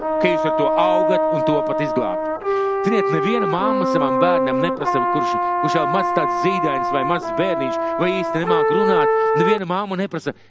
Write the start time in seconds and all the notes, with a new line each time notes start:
0.00 D#4
2.41 G4
3.58 C4
4.83 F4
7.22 E4
8.45 A4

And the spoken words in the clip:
ka jūs ar to augat un to pat izglābt. Ziniet, neviena mamma savam bērnam neprasa, kurš, kurš jau maz tāds zīdainis vai mazs bērniņš, vai īsti nemāk runāt. Neviena mamma neprasa,